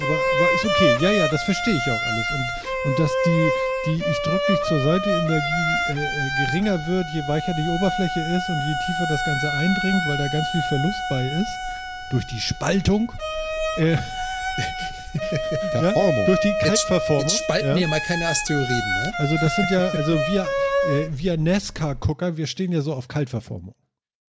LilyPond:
\new Staff \with { instrumentName = "violin" } { \time 4/4 \tempo 4 = 91 c''4 d''8 dis''8 f''2 | c''2 d''4 dis''4 | f''4 g''4 fis''2~ | fis''1~ |
fis''1 | dis''4 fis''2 dis''4~ | dis''2. gis''4 | fis''4 f''4 dis''4 cis''4 | }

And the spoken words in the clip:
aber, aber ist okay. Ja, ja, das verstehe ich auch alles. Und, und dass die, die ich drück dich zur Seite Energie äh, äh, geringer wird, je weicher die Oberfläche ist und je tiefer das Ganze eindringt, weil da ganz viel Verlust bei ist, durch die Spaltung. Äh, Verformung. Ja, durch die Kaltverformung. Jetzt, jetzt spalten ja. wir mal keine Asteroiden, ne? Also das sind ja, also wir, äh, wir NASCAR-Gucker, wir stehen ja so auf Kaltverformung.